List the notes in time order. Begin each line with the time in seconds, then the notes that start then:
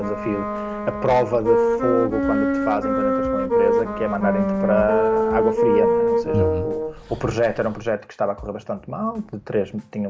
0.00 G#3
1.44 A#3
1.78 C4
2.09 C#4
2.80 C4
3.49 A#3
3.83 G#3
4.19 G3
4.86 A3
5.55 A#3
6.23 D#3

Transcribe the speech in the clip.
O desafio de a prova de fogo quando te fazem quando entras para uma empresa, que é mandarem-te para água fria, não é? Ou seja, uhum. o, o projeto era um projeto que estava a correr bastante mal, de três, tinha